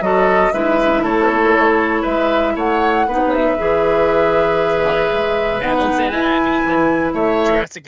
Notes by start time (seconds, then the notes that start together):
0.00 F#3 F#4 A4 D#5
0.52 G#3 E4 B4 E5
1.01 A3 A4 C#5
2.02 G#3 B4 E5
2.55 A3 C#5 F#5
3.06 B3 D#4 B4
3.33 E5
3.57 E3 G#4
5.12 G#3
5.61 B3 D#4 F#5
6.08 E4 G#5
6.65 E3
7.13 A3 C#5 E5